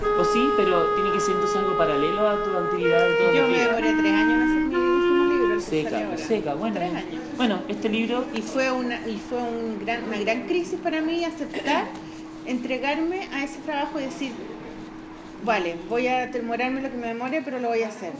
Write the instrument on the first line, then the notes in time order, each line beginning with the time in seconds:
clarinet
0.01 G#4
2.80 A#4
3.79 D#4
4.70 F4
5.62 D#4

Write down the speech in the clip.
o sí, pero tiene que ser entonces algo paralelo a tu actividad de todos Yo los me días. demoré tres años en hacer mi último libro, el que sale Seca, ahora. seca, bueno. Tres años. Bueno, este libro Y fue una, y fue un gran, una gran crisis para mí aceptar, entregarme a ese trabajo y decir, vale, voy a demorarme lo que me demore, pero lo voy a hacer.